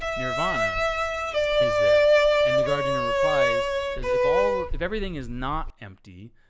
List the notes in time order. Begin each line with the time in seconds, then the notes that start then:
0.00 E5
1.34 D5
2.66 C#5
4.02 B4